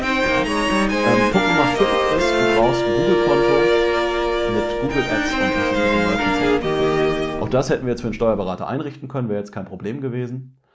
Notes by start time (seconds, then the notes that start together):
0.00 C4 D#4 C5 G5
0.26 A#3
0.44 G#3 C#5 A#5
0.70 G3
0.89 G#3 C5 G#5
1.31 A#3 D4 A#4 F5
1.74 G4 C5 D#5
2.17 A3 F4 F5
2.62 A#3 A#4 D5
4.89 D#4 G5
5.09 D4
5.29 C4 C5
5.52 A#3
5.73 G#3 F5
6.15 A#3 D4 A#4
6.40 G#4
6.61 D#3 A#3 G4 D#5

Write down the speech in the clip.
Ja? Ähm, Punkt Nummer 5 ist, du brauchst ein Google-Konto mit Google Ads und musst es mit dem Merchant Center verknüpfen. Auch das hätten wir jetzt für einen Steuerberater einrichten können, wäre jetzt kein Problem gewesen,